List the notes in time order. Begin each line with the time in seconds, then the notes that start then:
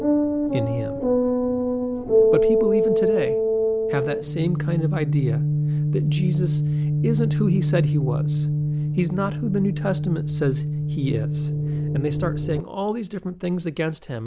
0.00 D4
0.48 C#4
1.01 B3
2.08 A3
4.19 D3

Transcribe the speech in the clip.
in Him. But people, even today, have that same kind of idea that Jesus isn't who He said He was. He's not who the New Testament says He is and they start saying all these different things against him.